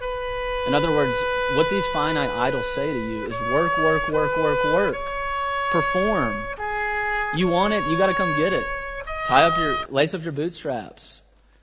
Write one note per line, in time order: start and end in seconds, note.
0.00 3.29 B4
3.30 4.12 C#5
4.12 4.92 B4
4.92 6.56 C#5
6.57 7.39 G#4
7.39 9.03 C#5
9.06 9.86 D#5